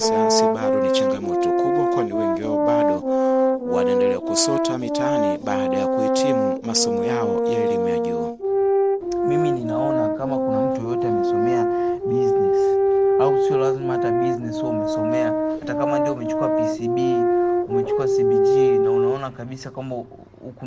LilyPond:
\new Staff \with { instrumentName = "horn" } { \time 4/4 \tempo 4 = 100 a4 c'4 f'4. e'8 | d'4 c'4 b4 e'4 | d'4 c'2 ais4~ | ais2 g'4 f'4 |
dis'4 c'4 f'2 | g'2. f'4 | dis'2 d'4 dis'4 | f'4. g'16 gis'16 g'2 | }